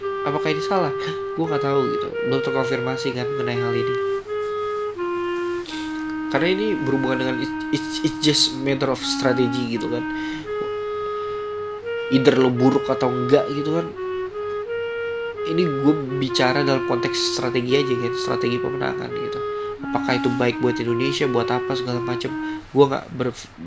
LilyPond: \new Staff \with { instrumentName = "clarinet" } { \time 4/4 \tempo 4 = 85 g'2 gis'4 ais'4~ | ais'8 gis'8 g'4 gis'4 f'4 | dis'1~ | dis'8. cis'4 dis'4 gis'4~ gis'16~ |
gis'8. ais'4 gis'2 fis'16~ | fis'16 gis'8 ais'4 gis'4 fis'16 f'4~ | f'4 fis'2 gis'4 | cis'4 dis'8 f'8 fis'4 f'8 dis'8 | }